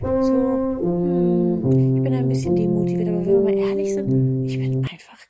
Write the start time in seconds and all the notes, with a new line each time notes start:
0.03 C4
0.81 F3
1.63 C3
2.45 F3
3.25 G3
4.05 C3